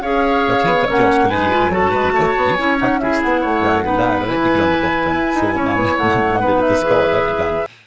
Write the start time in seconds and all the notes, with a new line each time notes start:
0.00 C#4 G#4 C#5 F5
0.65 B3
0.86 A#3 C#4 F#5
1.29 G#3 D#4 B4 G#5
1.50 F4
1.68 F#3 F#4 A4 A5
1.90 G#3 B4
2.12 A3 C#5
2.36 B3
2.55 C#4 E4 G#5
2.77 D#4 F#5
2.99 E4 G#4 E5
3.21 B3 F#5
3.41 A3 C#5
3.82 B3 D#4 B4
4.24 E3 E4 G#5
5.12 E4
5.34 D#4
5.54 C#4 C#5
5.75 B3
5.97 A3 F#5
6.39 B3 D#4 B4
6.60 E5
6.80 E3 G#4